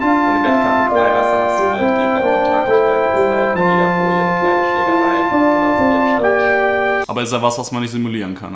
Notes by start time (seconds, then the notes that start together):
0.00 D4 F4 F5 A5
0.45 C4 E5
0.89 A#3 D5 G5
1.57 G3
1.78 C4 E4 C5
2.20 A#3 D4
2.67 A3 E4
3.14 G3
3.54 F3 F4 A5
4.41 F4
4.85 E4
5.30 D4 D5
5.78 C4
6.17 A#3 G4 G5